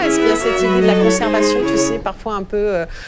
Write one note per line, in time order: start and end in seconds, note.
0.00 0.19 C#4
0.00 0.40 E4
0.00 0.41 G#4
0.00 0.81 E5
0.19 0.39 B3
0.39 0.59 A#3
0.39 1.00 F#4
0.39 0.61 C#5
0.59 1.19 F#3
0.59 0.80 B4
0.80 1.20 A4
0.80 1.01 D#5
1.01 1.17 E4
1.01 1.21 C#5
1.17 1.60 G#3
1.17 1.57 D#4
1.17 2.00 G#4
1.17 1.62 C5
1.60 2.00 C#3
1.60 2.00 E4
1.60 2.02 C#5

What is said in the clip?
Est-ce qu'il y a cette idée de la conservation, tu sais, parfois un peu euh,